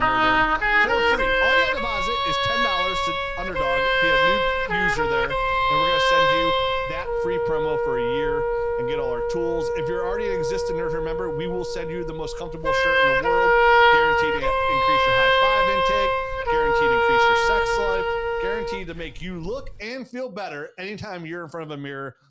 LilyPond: \new Staff \with { instrumentName = "oboe" } { \time 4/4 \tempo 4 = 102 dis'4 gis'8 ais'8 c''4 cis''4~ | cis''2 c''2 | gis'8 ais'8 c''2. | ais'1~ |
ais'1~ | ais'4. c''4 ais'4.~ | ais'8 c''2.~ c''8 | ais'1 | }